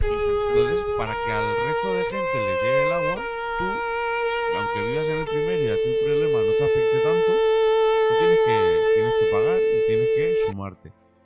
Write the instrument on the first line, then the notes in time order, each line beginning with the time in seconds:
violin
0.01 G#4
1.06 A#4
2.11 C5
3.16 A#4
5.26 A4